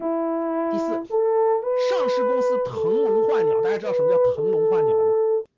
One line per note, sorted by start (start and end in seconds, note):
0.00 1.07 E4
1.09 1.62 A4
1.62 2.71 B4
2.73 3.82 A4
3.83 4.35 B4
4.35 5.44 A4